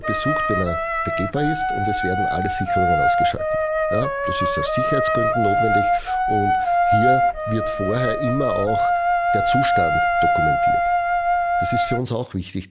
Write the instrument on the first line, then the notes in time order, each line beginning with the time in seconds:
flute
0.02 D#5
0.65 E5
1.34 F#5
2.65 F5
3.35 D#5
4.02 C#5
4.65 D#5
5.32 F5
6.04 F#5
6.65 F5
7.33 D#5
8.66 F5